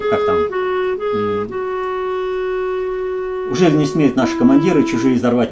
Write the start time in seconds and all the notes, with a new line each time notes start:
0.00 G#4
0.49 F#4
0.97 G#4
1.48 F#4
4.18 E4